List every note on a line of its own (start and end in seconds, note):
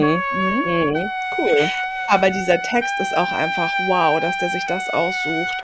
0.01 0.94 C#5
0.94 2.81 F#5
2.81 4.67 G5
4.67 5.61 F#5